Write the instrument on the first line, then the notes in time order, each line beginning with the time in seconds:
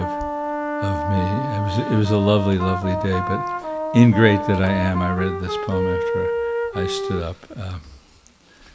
trombone
0.00 D4
2.04 D#4
2.59 F4
2.82 D#4
3.11 F4
3.62 D#4
4.10 D4
4.66 D#4
4.93 F4
5.17 G4
5.47 G#4
5.70 A#4
6.72 G4